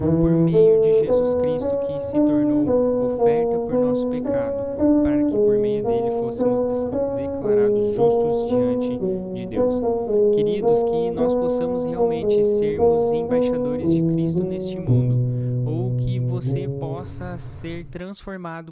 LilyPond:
\new Staff \with { instrumentName = "tuba" } { \time 4/4 \tempo 4 = 113 e4 a4 b4 cis'4 | d'4 b4 ais4 b4 | cis'4 d'4 gis4 ais4 | b4 cis'4 gis4 ais4 |
b4 fis4 b8 ais8 gis4 | ais4 b4. ais8 gis4 | ais4 b4 e4 fis4 | b,2. cis4 | }